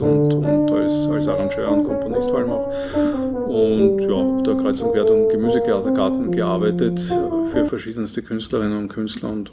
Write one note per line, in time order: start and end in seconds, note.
0.01 0.43 D3
0.44 1.26 D4
1.26 1.66 C#4
1.66 1.86 D4
1.87 2.08 C#4
2.11 2.47 B3
2.47 2.89 C#4
2.93 3.12 D4
3.12 3.33 C4
3.33 3.52 B3
3.52 3.72 A3
3.77 4.15 G3
4.15 4.77 C4
4.80 5.00 A#3
5.00 5.41 A3
5.43 5.84 A#3
5.84 6.25 C4
6.25 7.08 F3
7.09 7.29 F4
7.29 7.50 E4
7.53 7.69 D4